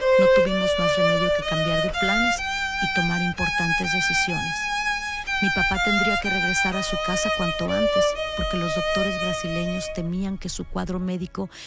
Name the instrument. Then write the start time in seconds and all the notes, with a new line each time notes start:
violin
0.00 C5
0.46 D5
1.42 D#5
1.93 F5
2.37 G5
3.37 G#5
3.83 G5
4.28 G#5
5.26 G5
5.74 F5
6.24 G5
6.71 D#5
7.68 D5
8.15 D#5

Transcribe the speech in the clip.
no tuvimos más remedio que cambiar de planes y tomar importantes decisiones. Mi papá tendría que regresar a su casa cuanto antes, porque los doctores brasileños temían que su cuadro médico